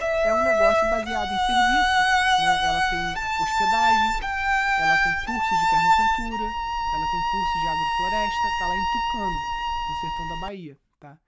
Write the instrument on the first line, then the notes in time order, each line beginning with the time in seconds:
violin
0.00 E5
1.05 F#5
3.15 A5
4.22 G5
5.26 A5
6.31 A#5